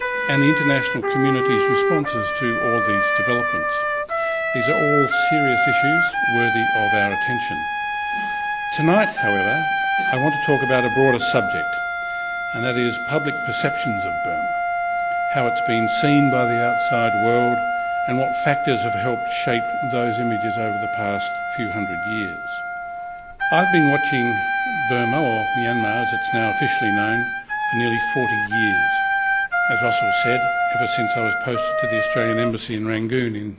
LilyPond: \new Staff \with { instrumentName = "trumpet" } { \time 4/4 \tempo 4 = 59 b'4 g'4 d''2 | e''4 f''4 g''4 gis''4~ | gis''4 g''4 gis''4 f''4~ | f''1~ |
f''1~ | f''2. g''4~ | g''2. gis''4 | g''4 f''2 dis''4 | }